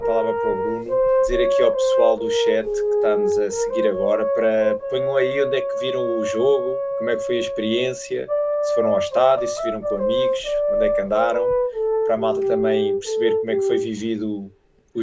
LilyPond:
\new Staff \with { instrumentName = "horn" } { \time 4/4 \tempo 4 = 138 ais'2 c''4 cis''4 | c''4 ais'4 gis'2 | ais'8 c''8 cis''4. c''8 cis''4~ | cis''1~ |
cis''2. d''4~ | d''4 c''8 d''8 e''8 d''8 c''4 | d''4. c''8 b'4 a'4 | g'2 a'4 g'4 | }